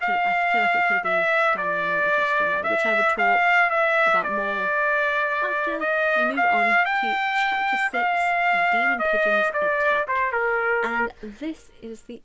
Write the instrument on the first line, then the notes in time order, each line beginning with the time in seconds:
trumpet
0.00 F5
1.04 E5
1.57 D5
2.63 E5
3.18 F5
3.70 E5
4.23 D5
5.79 D#5
6.36 F5
6.85 G5
7.92 F5
8.99 D#5
9.53 D5
10.07 C5
10.32 A#4